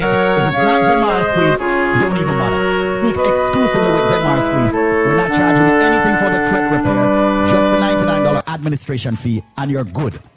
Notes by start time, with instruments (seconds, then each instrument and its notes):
0.00 bassoon F#3, clarinet A#4, oboe C#5, flute F#5
0.51 bassoon C#4, clarinet G#4, flute F5
1.04 bassoon G#3, oboe C5, flute D#5
1.32 clarinet F#4
1.58 bassoon C#3, clarinet F4, oboe G#4, flute C#5
2.08 bassoon F#3, clarinet F#4, oboe A#4
3.14 bassoon B3, oboe B4, flute D#5
3.72 bassoon A3
4.20 bassoon G#3, clarinet E4, flute E5
4.71 bassoon A3, oboe A4, flute C#5
5.25 bassoon D3, clarinet D4, flute F#5
6.83 bassoon G3, oboe B4, flute D5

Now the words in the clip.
If it's not Zenmar or Squeeze, don't even bother. Speak exclusively with Zenmar or Squeeze. We're not charging anything for the credit repair, just the $99 administration fee, and you're good.